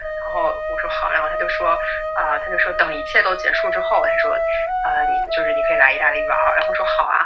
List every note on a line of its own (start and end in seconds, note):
0.00 3.51 D#5
3.51 4.66 E5
4.66 5.25 F#5
5.26 5.85 E5
5.86 7.04 D#5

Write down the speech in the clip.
然后我说好，然后他就说啊、他就说等一切都结束之后，他说呃你就是你可以来意大利玩儿。然后说好啊。